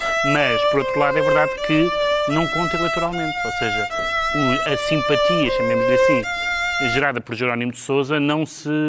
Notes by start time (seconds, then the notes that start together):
0.00 E5
0.37 D5
0.79 C5
1.57 D5
2.30 E5
3.12 F5
3.90 E5
4.67 D5
5.45 C5
6.22 F5